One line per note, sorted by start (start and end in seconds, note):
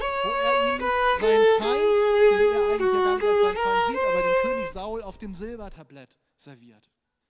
0.00 0.79 C#5
0.80 1.19 B4
1.21 1.61 A4
1.62 2.79 G#4
2.79 3.19 F#4
3.20 3.55 G#4
3.55 3.93 A#4
3.93 4.72 C5